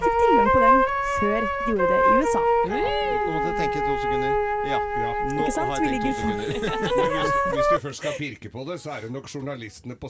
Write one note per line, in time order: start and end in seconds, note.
0.01 0.45 A#4
0.45 0.86 C5
0.86 1.75 C#5
1.78 2.22 C5
2.22 2.67 A#4
2.69 6.66 G#4
6.66 6.88 A4
6.88 7.09 B4
7.09 7.53 C#5
7.55 7.77 D5